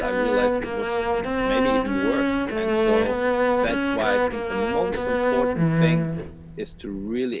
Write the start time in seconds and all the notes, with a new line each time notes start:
0.00 B3
0.64 A#3
1.24 C4
1.86 C#4
2.50 A3
3.06 B3
3.68 C#4
4.01 B3
4.30 A#3
4.95 B3
5.56 E3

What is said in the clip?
I realized it was maybe even worse. And so that's why i think the most important thing is to really